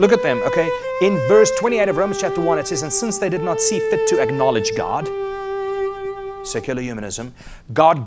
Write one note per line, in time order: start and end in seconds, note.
0.00 0.82 B4
0.82 1.65 C5
1.67 3.33 G4
3.33 4.98 A4
4.98 6.65 G4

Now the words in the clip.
look at them, okay? In verse 28 of Romans chapter 1, it says, And since they did not see fit to acknowledge God, secular humanism, God